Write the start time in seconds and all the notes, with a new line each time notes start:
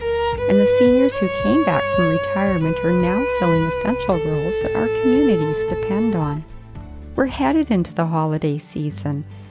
0.00 A#4
0.38 B4
1.11 C#5
2.60 B4
4.11 A4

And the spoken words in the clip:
and the seniors who came back from retirement are now filling essential roles that our communities depend on. We're headed into the holiday season,